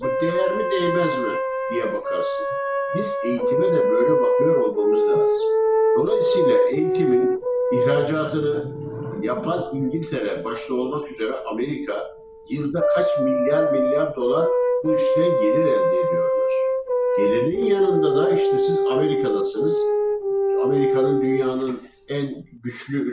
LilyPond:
\new Staff \with { instrumentName = "horn" } { \time 4/4 \tempo 4 = 89 c''2. cis''4~ | cis''4 b'2 gis'4 | a'4 b'4 fis'4 b'4 | a'1~ |
a'2. d''4~ | d''4 b'4 c''2~ | c''4 b'4 g'2~ | g'4 gis'4 g'2 | }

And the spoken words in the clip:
Bu değer mi değmez mi diye bakarsın. Biz eğitime de böyle bakıyor olmamız lazım. Dolayısıyla eğitimin ihracatını yapan İngiltere başta olmak üzere Amerika yılda kaç milyar milyar dolar bu işte gelir elde ediyorlar. Gelirin yanında da işte siz Amerika'dasınız. Amerika'nın dünyanın en güçlü